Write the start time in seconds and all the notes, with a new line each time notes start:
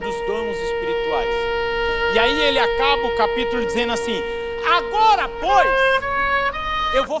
0.00 A#4
5.47 C5
6.00 C#5
6.52 D#5